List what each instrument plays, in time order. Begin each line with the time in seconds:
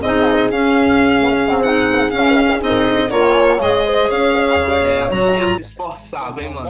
0.00 bassoon C4, clarinet D#4, horn G#4, violin D#5
0.50 bassoon C#4, clarinet C#4, violin F5
1.48 bassoon C4
1.62 clarinet D#4, violin F#5
2.10 clarinet C#4, bassoon C#4, violin F5
2.59 bassoon C4, clarinet D#4, violin D#5
3.10 bassoon A#3, clarinet F4, horn A#4, violin C#5
3.36 horn C#5
3.60 bassoon G#3, clarinet G#4, violin D#5
3.85 horn C5
4.08 bassoon C#4, horn C#5, violin F5
4.59 bassoon C#3
5.10 bassoon F#3, clarinet F#4, violin A#5
5.37 clarinet F4